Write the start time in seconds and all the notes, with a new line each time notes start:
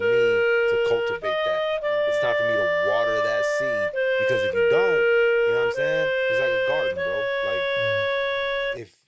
0.00 A#4
1.21 D#5
1.81 D5
3.93 C5
4.53 A#4
5.74 C5
6.95 C#5